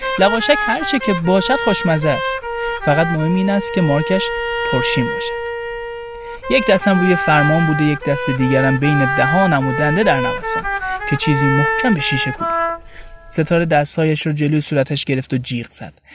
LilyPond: \new Staff \with { instrumentName = "oboe" } { \time 4/4 \tempo 4 = 150 c''8 ais'8 gis'4 g'8 c''8 ais'4~ | ais'4 c''4 ais'4 g'4 | ais'1~ | ais'1 |
c''4 g'2. | b'4 a'4 g'2 | a'4 b'4 a'8 g'8 fis'8 gis'8 | a'2 gis'4 e'4 | }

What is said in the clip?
لواشک هرچه که باشد خوشمزه است. فقط مهم این است که مارکش ترشین باشد. یک دستم روی فرمان بوده یک دست دیگرم بین دهانم و دنده در نوسان که چیزی محکم به شیشه کوبید. ستاره دستهایش رو جلوی صورتش گرفت و جیغ زد.